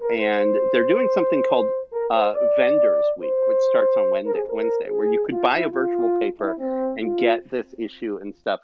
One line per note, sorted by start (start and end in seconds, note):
0.00 0.18 A#4
0.18 1.88 C5
1.92 2.13 A#4
2.14 2.34 C5
2.34 3.19 D5
3.20 4.25 C5
4.25 4.34 A#4
4.34 4.44 G#4
4.48 4.86 A#4
4.86 5.29 G#4
5.31 5.52 F4
5.54 5.71 E4
5.71 6.35 F4
6.39 6.58 E4
6.58 7.00 C4
7.01 7.44 F4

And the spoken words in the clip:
And they're doing something called uh, Vendors Week, which starts on Wednesday, Wednesday, where you could buy a virtual paper and get this issue and stuff.